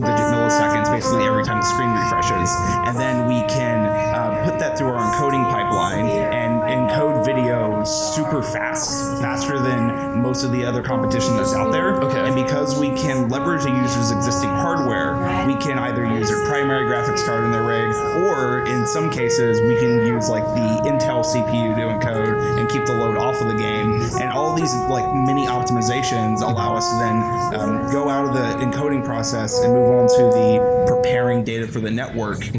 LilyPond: \new Staff \with { instrumentName = "trombone" } { \time 4/4 \tempo 4 = 61 d'4 c'8 f'4. dis'4~ | dis'4 f'4 dis'2~ | dis'4 cis'2 c'4~ | c'4. cis'2~ cis'8~ |
cis'8 gis'2. ais'8~ | ais'8 dis'2 gis'4.~ | gis'8 fis'16 f'16 fis'2 f'4 | cis'2 b2 | }